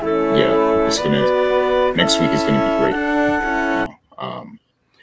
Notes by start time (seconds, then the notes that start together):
0.00 A3 C#4 E4 A4
0.95 B3 B4 D5
1.01 F#4
1.96 C#4 E4 A4 E5
2.90 D4 F#5
3.42 C#4 E4